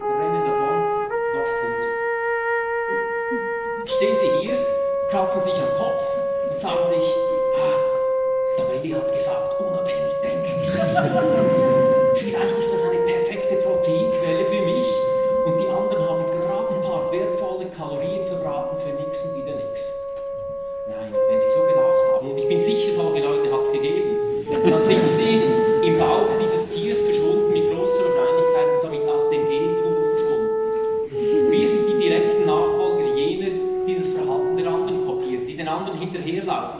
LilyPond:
\new Staff \with { instrumentName = "horn" } { \time 4/4 \tempo 4 = 54 gis'4 ais'2~ ais'8 c''8 | cis''2 c''2 | cis''2 c''4 ais'4 | c''1 |
cis''2. c''4 | gis'2 a'2 | gis'4 b'4 a'2 | gis'2 fis'2 | }